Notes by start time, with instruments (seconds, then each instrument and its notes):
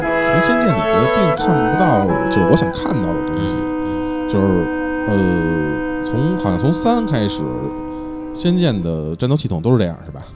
0.00 bassoon E3, clarinet E4, oboe G#4, flute E5
0.68 bassoon A3, clarinet A4, oboe C#5
1.01 bassoon B3
1.36 bassoon A3, clarinet D#4, oboe B4, flute F#5
1.71 bassoon G#3
2.05 bassoon F#3, clarinet E4, flute G#5
2.38 bassoon E3
2.72 bassoon B3, clarinet D#4, flute F#5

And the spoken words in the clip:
从《仙剑》里边并看不到就是我想看到的东西，嗯。就是呃，从好像从三开始，《仙剑》的战斗系统都是这样，是吧？